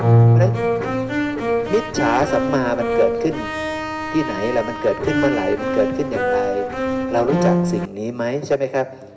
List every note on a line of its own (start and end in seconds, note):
0.00 0.54 A#2
0.54 0.82 A#3
0.84 1.09 C4
1.09 1.37 D4
1.39 1.66 A#3
1.66 1.94 D#4
1.94 2.23 D4
2.24 2.79 C4
2.79 3.32 A#3
3.32 5.01 D#4
5.06 5.57 D4
5.57 6.13 C4
6.15 6.71 B3
6.72 7.28 C4
7.30 7.85 F3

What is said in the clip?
เพราะฉะนั้นมิจฉาสัมมามันเกิดขึ้นที่ไหนล่ะมันเกิดขึ้นเมื่อไหร่มันเกิดขึ้นอย่างไรเรารู้จักสิ่งนี้ไหมใช่ไหมครับ